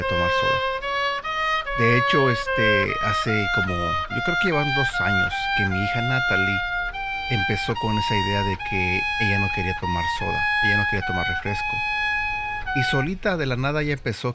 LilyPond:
\new Staff \with { instrumentName = "oboe" } { \time 4/4 \tempo 4 = 147 c''2 cis''4 dis''4 | cis''2 c''4 dis''4 | f''4 dis''4 f''4 g''4 | f''4 g''4 f''2~ |
f''4 g''2 ais''4~ | ais''4 gis''2. | ais''4 gis''2 fis''4 | gis''2. fis''4 | }